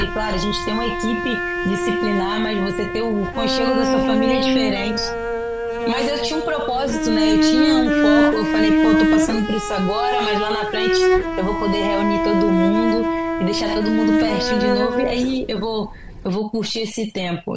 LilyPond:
\new Staff \with { instrumentName = "cello" } { \time 4/4 \tempo 4 = 126 f'1~ | f'2. c'4~ | c'2 ais2~ | ais2~ ais8 dis'4.~ |
dis'8 d'4 dis'2 gis'8~ | gis'2~ gis'8 fis'4 e'8~ | e'1~ | e'4 dis'4 b2 | }